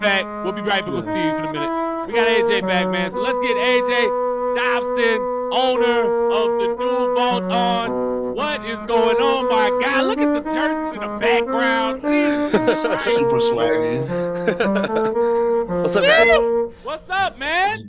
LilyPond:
\new Staff \with { instrumentName = "bassoon" } { \time 4/4 \tempo 4 = 115 gis2 dis'4 e'4 | ais4 fis4 b2~ | b2. ais4~ | ais4 b4 fis4 b,4 |
gis4 ais4 b4 c'8 d'8 | dis'4 gis8 ais8 c'4 d'4 | dis'4 ais4 dis4 f4 | g8 a8 ais4 f4 ais4 | }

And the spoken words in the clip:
back. We'll be right back with Steve in a minute. We got AJ back, man. So let's get AJ Dobson, owner of the Duvault, on. What is going on, my guy? Look at the jerseys in the background. Jesus Super swaggy. What's up, guys? What's up, man? What's